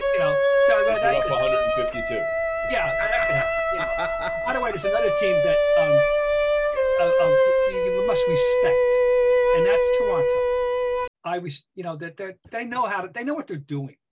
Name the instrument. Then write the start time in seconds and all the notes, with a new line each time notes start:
violin
0.00 C#5
0.94 D#5
1.93 E5
4.83 D5
6.75 C5
7.72 B4